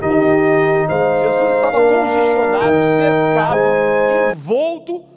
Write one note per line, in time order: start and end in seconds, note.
0.00 0.88 D#3
0.00 1.74 D#4
0.00 0.87 G4
0.00 0.88 D#5
0.88 1.73 G#3
0.88 1.72 C5
0.88 2.60 F5
1.72 2.60 A#3
1.72 2.61 D4
1.72 3.46 A#4
2.60 3.48 D#3
2.60 4.34 D#4
2.60 3.47 G5
3.49 4.34 G#3
3.49 4.34 C5
3.49 4.34 G#5